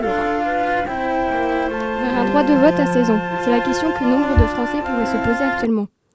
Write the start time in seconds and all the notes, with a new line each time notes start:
0.00 D4 F4 A4 F5
0.45 B4
0.85 C4 E4 C5 G5
1.29 A#3
1.69 A3 F4 A5
2.12 G3
2.54 F3
3.37 F4
4.00 D5
4.17 D4
4.80 C4 F5
5.05 E4
5.23 F4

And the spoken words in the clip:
Laura. Vers un droit de vote à 16 ans, c'est la question que nombre de Français pourraient se poser actuellement.